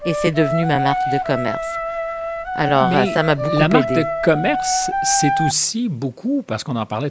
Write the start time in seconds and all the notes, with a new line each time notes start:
0.00 D5
0.34 E5
0.62 F#5
1.23 E5
2.44 F#5
3.05 E5
3.36 D5
3.68 E5
4.31 F#5
4.90 G5